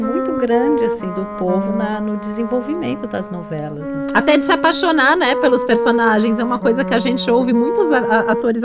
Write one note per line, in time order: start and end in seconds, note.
0.00 0.47 C4
0.49 0.96 A#3
0.98 1.45 G#3
1.45 1.90 G3
1.90 3.77 G#3
3.77 5.18 C#4
5.21 5.68 B3
5.68 6.13 A#3
6.13 6.60 G#3
6.60 7.51 F#3
7.51 8.45 A#3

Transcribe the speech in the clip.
muito grande, assim, do povo na, no desenvolvimento das novelas, né? Até de se apaixonar, né, pelos personagens, é uma coisa que a gente ouve muitos atores